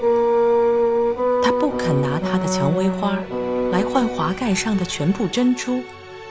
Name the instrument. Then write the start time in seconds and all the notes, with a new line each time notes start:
bassoon
0.00 A#3
1.15 B3
1.69 B2
2.20 F#3
3.28 B2